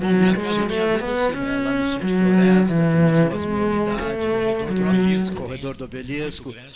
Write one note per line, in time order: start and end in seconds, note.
0.00 0.33 F#3
0.35 0.69 G#3
0.69 0.99 A3
0.99 1.33 B3
1.33 2.00 C#4
2.02 2.68 F#3
2.68 3.31 E3
3.31 3.98 G#3
4.00 4.66 A3
4.68 5.35 F#3